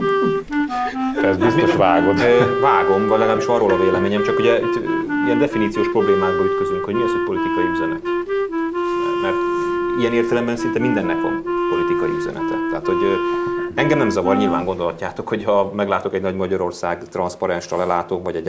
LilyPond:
\new Staff \with { instrumentName = "clarinet" } { \time 4/4 \tempo 4 = 131 g'4 d'8 b8 c'8 d'8 e'4 | d'4 g'2. | f'4 g'4 f'8 e'8 d'4 | e'8 f'8 g'2 f'4 |
e'4. f'8 g'8 e'8 f'4~ | f'2. e'8 d'8 | e'4 f'2 e'4 | f'2 e'4 c'4 | }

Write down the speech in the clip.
Te ezt biztos vágod. Ö, Vágom, vagy legalábbis van róla véleményem, csak ugye itt ilyen definíciós problémákba ütközünk, hogy mi az, hogy politikai üzenet. Mert ilyen értelemben szinte mindennek van politikai üzenete. Tehát, hogy engem nem zavar, nyilván gondolhatjátok, hogy ha meglátok egy nagy Magyarország transzparens lelátok, vagy egy